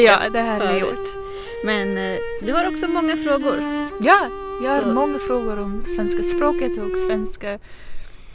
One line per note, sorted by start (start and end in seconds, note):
0.00 1.46 G4
1.46 2.43 A#4
2.43 3.40 D#4
3.40 3.89 D4
3.89 5.84 G4
5.85 6.79 F4
6.79 7.28 F#4